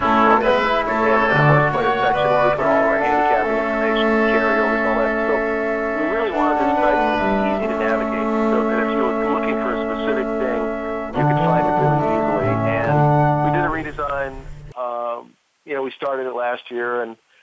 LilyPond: <<
  \new Staff \with { instrumentName = "flute" } { \time 4/4 \tempo 4 = 140 a'4 e''4 cis''4 d''4 | fis''4 d''4 e''4 fis''4 | e''1~ | e''2~ e''8. fis''4~ fis''16~ |
fis''8. e''2.~ e''16~ | e''1~ | e''2 fis''2 | e''2 fis''2 | }
  \new Staff \with { instrumentName = "oboe" } { \time 4/4 e'4 b'4 a'2 | cis''4 b'4 a'2~ | a'1~ | a'2.~ a'8. b'16~ |
b'4.~ b'16 a'2~ a'16~ | a'1~ | a'1~ | a'1 | }
  \new Staff \with { instrumentName = "trombone" } { \time 4/4 cis'4 b8 e'4. fis'4~ | fis'2 e'4 d'4 | cis'1~ | cis'2~ cis'8. d'4~ d'16~ |
d'4.~ d'16 cis'2~ cis'16~ | cis'1~ | cis'2 d'2~ | d'4 cis'4 d'2 | }
  \new Staff \with { instrumentName = "double bass" } { \time 4/4 a4 gis4 a4 d4 | ais4 b4 cis'4 d'4 | a1~ | a2~ a8. d'8 cis'8 b16~ |
b16 a8 g4 a2~ a16~ | a1~ | a2 d8 e8 fis8 d8 | a4 a,4 d2 | }
>>